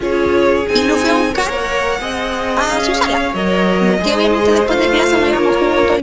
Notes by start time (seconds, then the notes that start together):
0.00 C#4 F4 G#4 C#5
0.68 C4 D#4 G#5
1.33 A#3 A#4 C#5 F#5
2.00 C4 G#4 D#5
2.68 C#4 F5
2.95 C#5
3.33 F#3 A#4 D#5
3.99 G#3 G#4 C5
4.66 A3 F4 F5
5.32 A#3 A#4 C#5